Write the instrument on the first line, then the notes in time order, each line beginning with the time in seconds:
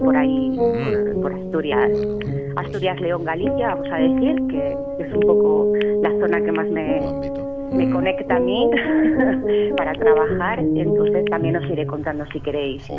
tuba
0.00 C4
0.57 A#3
0.84 G#3
1.13 F#3
1.69 G#3
2.25 C#3
3.43 C#4
3.97 C4
4.54 C#4
5.11 G#3
6.86 C#4
7.71 C4
7.99 C#4
8.29 B3
8.57 A#3
8.84 D#4
9.16 C4
9.42 G#3
9.70 C#4
10.00 A3
10.28 F#3
10.56 D#3
10.84 G#3
11.40 C#3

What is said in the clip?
por ahí, Mm. por, por Asturias. Bueno, bueno. pues, Asturias, León, Galicia, vamos a decir, que es un poco la zona que más me, tu ámbito. Me Mm. conecta a mí para trabajar, entonces también os iré contando si queréis, Jo,